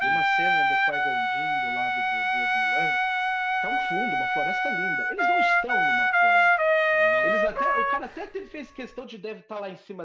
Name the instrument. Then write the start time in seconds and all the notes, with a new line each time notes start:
trumpet
0.00 G5
0.92 F#5
5.17 F5
5.68 F#5
6.12 F5
6.58 D#5
7.55 C#5